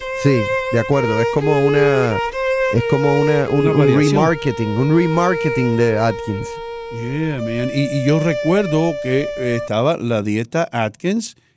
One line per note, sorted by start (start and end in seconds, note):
0.00 0.91 C5
0.91 1.37 A#4
1.40 2.08 G#4
2.08 2.31 A#4
2.31 2.75 C5
2.75 3.44 A#4
3.45 4.14 G#4
4.17 7.37 A#4
7.37 9.68 D5